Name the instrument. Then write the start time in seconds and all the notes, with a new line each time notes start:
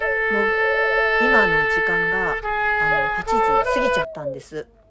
oboe
0.00 A4
2.43 G#4
3.26 A4
3.64 B4